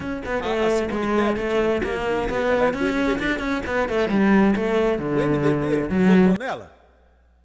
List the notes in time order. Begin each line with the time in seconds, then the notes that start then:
0.00 C#4
0.25 B3
0.43 A3
0.90 G#3
1.36 A3
1.83 A#3
2.29 B3
2.73 C#4
3.19 D4
3.39 C#4
3.65 B3
3.88 A3
4.09 G3
4.55 A3
4.98 D3
5.89 F#3